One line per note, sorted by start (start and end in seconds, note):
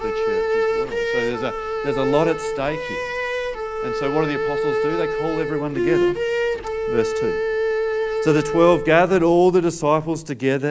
0.00 0.88 A4
0.91 1.32 A#4
1.32 2.64 A4
2.67 3.54 B4
3.54 5.74 A4
5.75 6.15 F4
6.15 6.59 A#4
6.63 9.03 A4
9.03 9.25 G4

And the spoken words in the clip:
the church as well. So there's a, there's a lot at stake here. And so, what do the apostles do? They call everyone together. Verse 2. So the twelve gathered all the disciples together